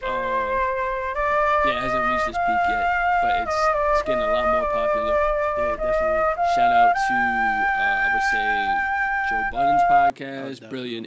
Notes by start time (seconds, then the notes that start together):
0.01 C5
1.14 D5
1.72 D#5
2.32 F5
3.46 D#5
3.73 D5
4.04 D#5
4.61 D5
5.77 D#5
6.36 F5
6.93 G5
9.53 F5